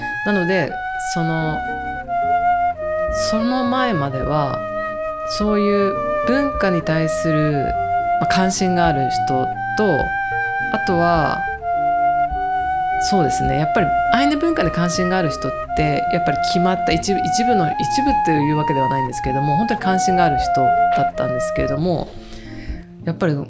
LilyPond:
\new Staff \with { instrumentName = "flute" } { \time 4/4 \tempo 4 = 88 gis''4 fis''2 f''4 | dis''4 cis''4 dis''2 | d''2 dis''4 f''4~ | f''8 fis''4. g''2~ |
g''4 f''4 fis''2 | f''4 dis''2 f''4~ | f''4 fis''4 gis''4 ais''4 | gis''4 fis''4 f''4 dis''4 | }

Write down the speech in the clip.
なのでそのその前まではそういう文化に対する、まあ、関心がある人とあとはそうですねやっぱりアイヌ文化に関心がある人ってやっぱり決まった一部一部の一部というわけではないんですけれども本当に関心がある人だったんですけれどもやっぱり